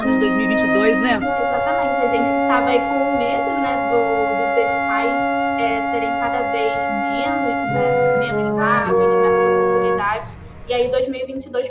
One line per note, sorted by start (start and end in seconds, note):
0.00 1.20 C4
0.00 1.21 D#4
0.00 8.85 G#4
0.00 1.18 D#5
1.20 7.68 C#4
1.20 7.69 C#4
1.20 8.56 F5
7.68 8.84 C#3
7.68 8.27 B3
8.27 8.85 G#3
8.56 8.86 D5
8.84 10.02 F#3
8.84 10.03 A#3
8.84 10.04 F#4
8.84 10.04 C#5